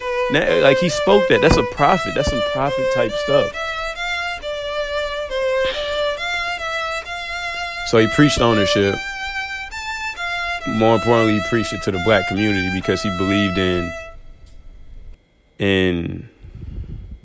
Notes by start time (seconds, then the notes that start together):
0.00 B4
0.47 C5
0.87 D5
1.08 C5
1.30 B4
1.77 E5
2.17 D5
2.66 C5
3.08 D5
3.53 E5
3.95 F5
4.42 D5
5.29 C5
5.73 D5
6.17 F5
6.59 E5
7.05 F5
7.96 E5
8.37 D5
8.82 G5
9.71 A5
10.16 F5
10.60 E5
11.93 F5
12.36 G5
12.82 E5